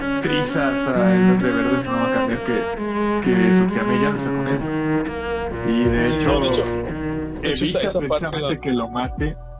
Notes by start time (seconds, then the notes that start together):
0.00 C#4
0.25 B3
0.48 C#4
0.94 F#3
1.40 C#4
1.85 C4
2.32 A#3
2.77 G#3
3.24 F#3
3.69 G#3
4.15 C#3
4.59 D#3
5.07 A#3
5.51 A#2
5.96 D#3
6.39 A#2
6.89 D#3